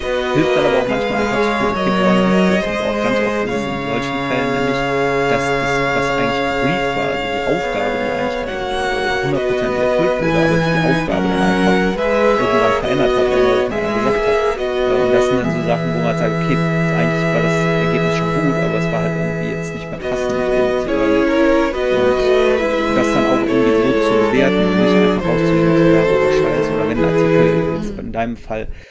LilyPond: <<
  \new Staff \with { instrumentName = "violin" } { \time 4/4 \tempo 4 = 69 dis''4 f''4 dis''2 | f''1~ | f''4.~ f''16 fis''4 dis''4 gis''16~ | gis''8. fis''4 e''4 dis''4 e''16~ |
e''8. dis''4 e''2~ e''16~ | e''2. dis''4 | cis''4 dis''4 e''4 cis''4 | d''4 c''2 b'4 | }
  \new Staff \with { instrumentName = "violin" } { \time 4/4 b'4. cis''4. c''4 | cis''1~ | cis''2~ cis''8. b'4~ b'16~ | b'8. ais'4 b'8 cis''8 dis''8 cis''8 b'16~ |
b'1~ | b'1 | gis'8 ais'8 b'2 a'4~ | a'8 gis'8 a'2 gis'4 | }
  \new Staff \with { instrumentName = "viola" } { \time 4/4 fis'4 gis'4 ais'4 gis'4~ | gis'1~ | gis'4.~ gis'16 fis'2 e'16~ | e'16 dis'8 cis'4 gis'4 fis'4 gis'16~ |
gis'8. fis'4 gis'2~ gis'16~ | gis'2. fis'4 | e'4 fis'4 e'2 | d'4 e'4 fis'8 a8 e'4 | }
  \new Staff \with { instrumentName = "cello" } { \time 4/4 b8 ais8 gis4 fis4 gis4 | cis1~ | cis8. b4 ais4 b4 e16~ | e8. fis4 gis8 ais8 b4 gis16~ |
gis16 ais8 b4 e2~ e16~ | e2. b4 | cis'4 b8 a8 gis4 a8 gis8 | fis4 e4 dis4 e4 | }
>>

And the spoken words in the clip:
Hilft dann aber auch manchmal einfach zu gucken, okay, woran liegt es? Und ganz oft ist es Mhm. in solchen Fällen nämlich, dass das, was eigentlich gebrieft war, also die Aufgabe, die eigentlich reingegeben wurde, hundertprozentig erfüllt wurde, aber sich die Aufgabe dann einfach irgendwann verändert hat, ohne dass es mir einer gesagt hat. Äh, Und das sind dann so Mhm. Sachen, wo man halt sagt, okay, eigentlich war das Ergebnis schon gut, aber es war halt irgendwie jetzt nicht mehr passend Ah. und ähm, Ja. und das dann auch irgendwie so zu bewerten und nicht einfach rauszugehen und zu sagen, oh was scheiße, oder wenn ein Artikel jetzt Mhm. in deinem Fall